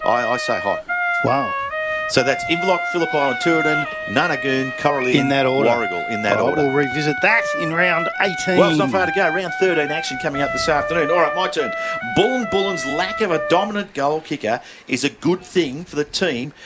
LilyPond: \new Staff \with { instrumentName = "trumpet" } { \time 4/4 \tempo 4 = 140 dis''2 f''4 cis''4 | dis''4 f''2 fis''4 | f''4 dis''2. | f''2. fis''4~ |
fis''4 d''4 e''4 fis''4~ | fis''8 g''16 b''16 g''4 fis''4 g''8 fis''8 | e''4 d''2 e''4 | fis''4 e''2 d''4 | }